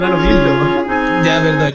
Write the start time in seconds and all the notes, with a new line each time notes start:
0.00 C#4 F4 G#4 C#5
0.85 C4 D#4 G#5